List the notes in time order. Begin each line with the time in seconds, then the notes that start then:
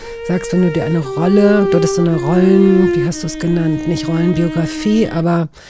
0.00 A#4
1.02 G4
2.10 F4
3.11 D#4